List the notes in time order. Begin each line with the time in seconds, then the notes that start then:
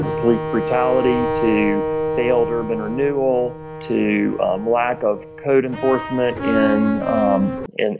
0.00 D#3
5.72 D#4
6.38 C#4
7.01 C4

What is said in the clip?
of the police brutality to failed urban renewal to um, lack of code enforcement in, in,